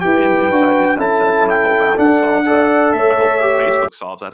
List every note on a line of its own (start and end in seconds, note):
0.00 0.50 E4
0.00 0.49 G4
0.00 0.97 B4
0.00 0.97 G5
0.50 0.97 D4
0.50 0.97 F#4
0.97 1.94 C#4
0.97 1.94 E4
0.97 2.42 A4
0.97 1.48 A5
1.49 1.97 G5
1.96 2.44 D4
1.96 2.93 D4
1.96 2.92 F#5
2.45 3.41 A4
2.45 2.95 D5
2.92 3.89 A3
2.92 3.89 C#5
2.92 3.89 E5
3.41 3.89 G4